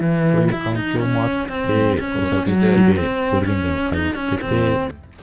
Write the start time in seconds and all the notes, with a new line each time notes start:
0.00 E3
0.51 E4
0.75 D#4
0.99 C#4
1.48 C4
2.00 C#4
2.47 F#3
2.95 C4
3.45 C#4
3.93 D#4
4.15 C#4
4.41 C4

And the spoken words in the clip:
そういう環境もあって、うん。お酒好きでゴールデン街は通ってて、うん。